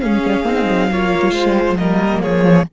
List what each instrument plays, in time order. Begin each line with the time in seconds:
0.00 cello C#4, viola C#4, violin G#4 F5
0.45 cello C4, viola D#4
0.90 cello A#3, viola F4, violin C#5
1.31 cello G#3, violin C5
1.77 cello G3, viola A#3, violin A#4 D#5
2.21 cello F3, violin G#4 C#5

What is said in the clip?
У микрофона была ее ведущая Анна Бабкова.